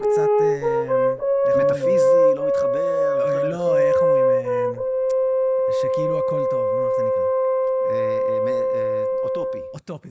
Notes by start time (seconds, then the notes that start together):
0.00 G#4
0.61 A#4
0.87 C5
1.19 C#5
1.80 C5
2.36 C#5
3.56 C5
4.44 B4
4.76 C5